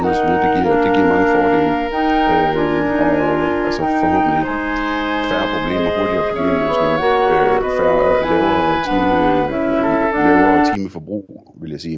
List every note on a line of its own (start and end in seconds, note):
0.00 0.63 D#3
0.00 0.65 D#4
0.00 4.42 A#4
0.00 0.63 F#5
0.63 1.89 A#3
0.63 1.90 D4
0.63 1.90 F5
1.90 2.52 D#4
1.90 2.53 D#4
1.90 2.54 G5
2.52 3.79 D4
2.52 2.84 F4
2.52 3.80 G#5
2.86 3.17 D#4
3.17 3.80 F4
3.79 4.43 D#4
3.79 5.70 D#4
3.79 4.43 G5
4.42 6.33 G#3
4.42 6.32 C5
4.42 5.70 G#5
5.70 6.98 G#4
5.70 6.34 D#5
6.33 6.64 C#4
6.33 7.60 C#5
6.33 6.97 E5
6.67 6.98 B3
6.97 7.62 A#3
6.97 8.21 F#4
6.97 7.60 F#5
7.61 8.24 B3
7.61 9.81 B4
7.61 8.22 D#5
8.21 8.87 E3
8.21 8.83 E4
8.21 8.85 G#5
8.83 9.48 B3
8.83 9.47 D4
8.83 9.48 F#5
9.48 10.10 C#4
9.48 10.10 E4
9.48 10.12 E5
9.81 10.75 A4
10.10 10.73 D4
10.10 10.75 F#5